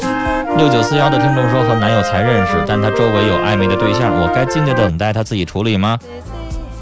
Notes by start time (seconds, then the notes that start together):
0.00 C4 D#4 C5 G#5
0.43 D4 F4 A#4 F5
0.90 D#4 G5
1.11 D4
1.32 C4 D#5 G#5
1.56 A#3 G5
1.78 G#3 C5 F5
2.23 A#3 A#4 D5
2.47 G3 G#4
2.65 C4 G4 C5 D#5
2.91 A#3
3.11 A3 F4
3.34 F3
3.57 A#3 D5
3.77 C4 A#4
3.90 A4
4.01 D4 A#4 F5
4.23 D#4
4.45 F4 A4 C5
4.66 F3 D#4 G4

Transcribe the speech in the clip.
六九四幺的听众说，和男友才认识，但他周围有暧昧的对象，我该静静等待他自己处理吗？